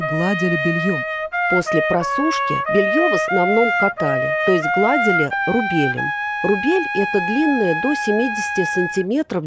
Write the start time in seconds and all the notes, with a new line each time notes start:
0.00 D#5
1.31 F5
1.65 D#5
2.00 C#5
2.65 D#5
3.27 F5
3.97 D#5
4.62 F5
5.30 G5
5.96 G#5